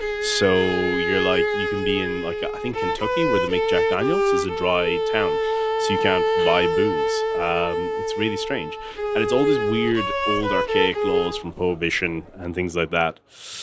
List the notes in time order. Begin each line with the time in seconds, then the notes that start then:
0.00 G#4
2.73 A4
3.00 B4
3.48 A4
3.98 G4
4.48 A4
8.95 G#4
9.95 C#5
10.42 B4
10.67 A4
10.93 G#4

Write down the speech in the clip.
So you're like, you can be in, like, I think Kentucky, where they make Jack Daniels, is a dry town. So you can't buy booze. Um, it's really strange. And it's all these weird, old, archaic laws from Prohibition and things like that.